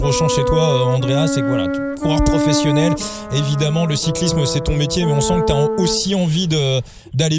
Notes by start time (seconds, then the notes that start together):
0.00 B3
0.97 C#4
1.99 D4
2.98 G#3
4.01 E3
5.00 A3